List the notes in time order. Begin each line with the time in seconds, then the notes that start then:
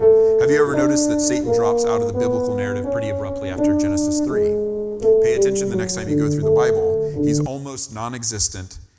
0.00 A3
0.73 D4
1.46 A#3
2.14 B3
2.83 C#4
3.57 D4
4.29 G#3
5.02 A3
5.35 G3
5.71 F#3
6.07 D3
6.41 A3
7.15 D3